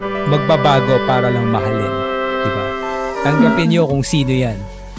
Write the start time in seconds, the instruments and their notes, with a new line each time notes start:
0.00 bassoon G3, clarinet G4, oboe B4, flute D5
1.57 bassoon C4, oboe C5, flute E5
3.14 bassoon C#4, oboe A#4, flute D5
3.39 flute E5